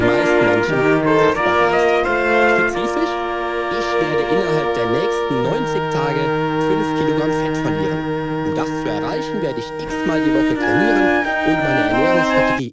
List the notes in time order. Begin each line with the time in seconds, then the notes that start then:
0.00 A#3 D4 F4 A#4
0.68 D#3 D#4 G4
1.04 A4 C5
1.35 A#3 F4 A#4 D5
1.71 D#5
2.03 A3 C5 F5
2.72 A#3 A#4 D5
5.44 D#3 D#4 G5
9.89 D#4
10.55 D4 F4 G#5
11.24 D#4 G5
11.60 D4
11.91 C4 C5
12.28 G#5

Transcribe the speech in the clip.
meisten Menschen fassbarer ist. Spezifisch, ich werde innerhalb der nächsten 90 Tage 5 Kilogramm Fett verlieren. Um das zu erreichen, werde ich x-mal die Woche trainieren und meine Ernährungsstrategie